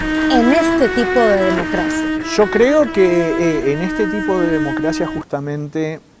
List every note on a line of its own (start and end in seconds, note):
0.00 0.40 D#4
0.40 0.80 E4
0.80 1.38 F#4
1.38 1.58 E4
1.60 2.21 D#4
2.21 2.41 E4
2.42 2.62 F#4
2.63 2.83 D#4
2.84 3.62 E4
3.62 5.21 D#4